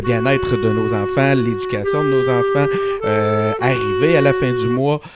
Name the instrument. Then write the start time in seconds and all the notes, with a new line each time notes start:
clarinet
0.02 F#4
1.82 G4
2.99 A4
3.59 F#4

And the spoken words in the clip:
bien-être de nos enfants, l'éducation de nos enfants, euh, arriver à la fin du mois,